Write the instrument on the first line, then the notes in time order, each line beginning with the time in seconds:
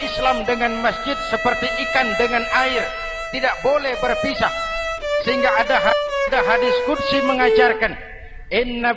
violin
0.00 D#5
0.44 E5
3.92 D#5
4.35 E5
5.01 D5
5.25 C#5
5.66 D5
6.09 C#5
6.31 B4
6.94 C#5
7.39 A4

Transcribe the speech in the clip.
Islam dengan masjid seperti ikan dengan air tidak boleh berpisah. Sehingga ada hadis kursi mengajarkan inna